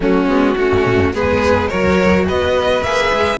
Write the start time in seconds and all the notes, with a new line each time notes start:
0.00 F#3 A3 C#4 F#4
0.26 G#3 B3
0.56 A3 C#4 F#4
1.13 G#3 B3 G#4 B4
1.68 F#3 F#4 A#4 C#5
2.27 B3 B4 D#5
2.82 A#3 G#4 E5
3.13 G#3